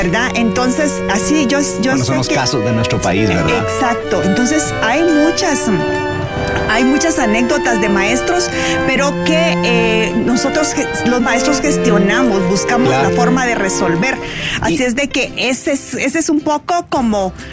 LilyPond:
<<
  \new Staff \with { instrumentName = "violin" } { \time 4/4 \tempo 4 = 134 cis''1~ | cis''4 dis''2 e''4~ | e''4 fis''2 g''4 | a''2 g''2 |
a''2 g''2 | a''2. f''4 | g''4 f''4 dis''4 d''8 c''8~ | c''2 ais'2 | }
  \new Staff \with { instrumentName = "violin" } { \time 4/4 ais'1~ | ais'4 b'2 a'8 b'8 | cis''4 d''2.~ | d''2. c''4~ |
c''4 d''2 c''4~ | c''2. ais'4~ | ais'4 c''4 a'4 ais'4~ | ais'4 a'4 f'2 | }
  \new Staff \with { instrumentName = "viola" } { \time 4/4 fis'1~ | fis'2. e'4 | a'2. d'4 | fis'2 g'2 |
f'2. e'4 | f'1 | dis'4 c'4 f'2 | g'4 f'8 dis'8 cis'2 | }
  \new Staff \with { instrumentName = "cello" } { \time 4/4 fis1~ | fis4 b2 cis'4 | a4 d'4. c'8 b4 | d'2 b4 e'4 |
f'8 e'8 d'8 c'8 ais4 c'4 | f2. d'4 | dis'4 a4 f4 ais4 | dis4 f4 ais2 | }
>>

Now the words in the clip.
¿Verdad? Entonces, así yo, yo bueno, son los casos de nuestro país, ¿verdad? Exacto. Entonces, hay muchas hay muchas anécdotas de maestros, pero que eh, nosotros los maestros gestionamos, buscamos la forma de resolver. Así es de que ese es, ese es un poco como